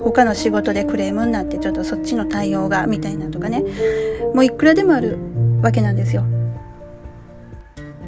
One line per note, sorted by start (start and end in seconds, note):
0.00 0.37 A#3
0.37 0.77 D#4
0.78 1.56 D4
1.56 2.36 D#4
2.36 3.35 D#3
3.35 3.54 F3
3.54 3.74 G3
3.77 4.17 A3
4.18 4.58 A#3
4.59 4.99 D#3
4.99 5.34 F3
5.34 6.54 A#2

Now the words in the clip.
他の仕事でクレームになってちょっとそっちの対応がみたいなとかね。もういくらでもあるわけなんですよ。